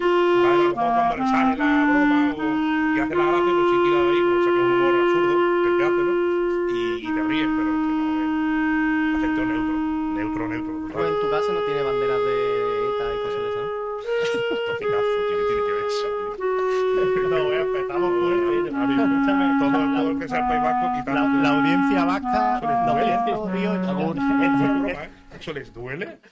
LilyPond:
\new Staff \with { instrumentName = "clarinet" } { \time 4/4 \tempo 4 = 77 f'4 ais8 c'8 d'4 dis'4 | f'1~ | f'4 dis'2.~ | dis'2 gis'2~ |
gis'2 ais'4 gis'4~ | gis'4 fis'2 f'4 | cis'2 b4 cis'4~ | cis'8 b8 ais4 fis4 cis'4 | }